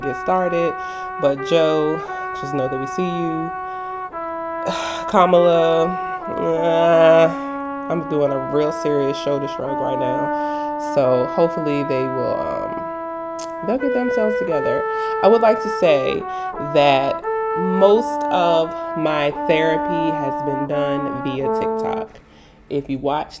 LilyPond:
\new Staff \with { instrumentName = "trombone" } { \time 4/4 \tempo 4 = 87 fis'2 g'4 fis'4~ | fis'2 e'4. fis'16 g'16 | fis'4 e'8 d'8 cis'2 | e'2 d'2 |
e'1 | b'4 a'2 g'8 fis'8 | e'4 a'4 d'4 e'4 | d'2 cis'4 a4 | }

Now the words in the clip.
get started. But Joe, just know that we see you. Kamala, uh, I'm doing a real serious shoulder shrug right now. So hopefully they will um, they'll get themselves together. I would like to say that most of my therapy has been done via TikTok. If you watch